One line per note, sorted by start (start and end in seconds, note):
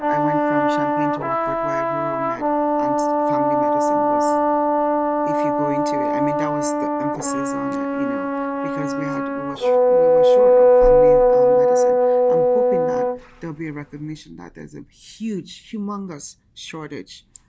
0.00 1.20 D4
1.21 2.39 E4
2.39 7.19 D4
7.20 9.58 C#4
9.58 13.18 B3